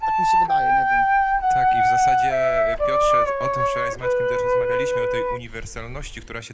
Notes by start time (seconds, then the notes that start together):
0.00 A5
0.47 G5
1.40 F#5
2.30 E5
2.79 D5
3.25 C#5
4.01 B4